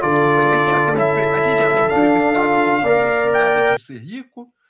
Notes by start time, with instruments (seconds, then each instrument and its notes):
0.00 tuba D3, trombone F4, horn A4, trumpet D5
0.92 tuba C#4, trombone E4
0.98 trumpet E5
1.88 trombone D4, tuba D4, trumpet F5
2.34 trombone F4
2.82 tuba A#3, trombone A#4, horn D5
3.33 trumpet G5